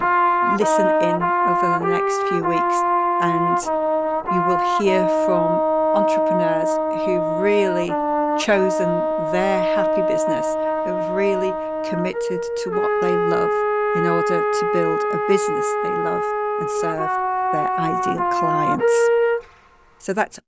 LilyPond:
\new Staff \with { instrumentName = "trombone" } { \time 4/4 \tempo 4 = 99 f'4 dis'4 f'4 g'4 | f'2 dis'4 f'4 | dis'1~ | dis'4 d'4 dis'2~ |
dis'1 | ais'4 gis'2.~ | gis'1 | fis'2 f'4 ais'4 | }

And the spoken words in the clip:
listen in over the next few weeks and you will hear from entrepreneurs who've really chosen their happy business, who've really committed to what they love in order to build a business they love and serve their ideal clients. So that's